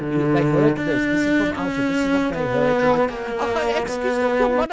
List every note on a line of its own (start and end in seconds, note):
0.00 0.76 D3
0.76 1.54 D4
1.55 2.33 C#4
2.33 3.09 B3
3.09 3.86 A#3
3.87 4.65 B3